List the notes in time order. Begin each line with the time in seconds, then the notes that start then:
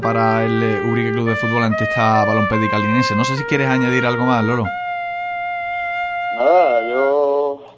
0.02 G4
1.25 D5
1.70 D#5
2.12 D5
2.52 C5
3.36 A#4
4.64 F5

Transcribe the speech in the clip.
para el eh, Ubrique Club de Fútbol ante esta balompédica linense. No sé si quieres añadir algo más, Lolo. Nada, yo